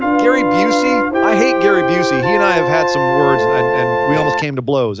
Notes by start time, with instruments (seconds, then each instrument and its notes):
0.00 tuba D4, trombone F4, horn B4, trumpet F5
1.10 tuba E4, trombone G4, horn C5, trumpet G5
2.22 tuba F4, trombone F4, trumpet A5
3.33 tuba A3